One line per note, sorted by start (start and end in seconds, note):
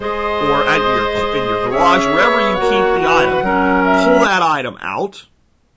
0.00 1.72 G#3
0.00 2.57 G#4
0.00 1.70 C5
0.00 1.72 D#5
1.70 2.15 C#4
1.70 2.99 C#5
1.70 2.54 E5
2.17 2.59 B3
2.54 3.00 A#3
2.54 3.43 F#4
2.54 3.83 F#5
3.00 3.41 E3
3.00 3.44 B4
3.41 4.27 F#3
3.41 4.27 C#4
3.41 4.27 A#4
3.84 4.27 E5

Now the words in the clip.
or in your, in your garage, wherever you keep the item, pull that item out,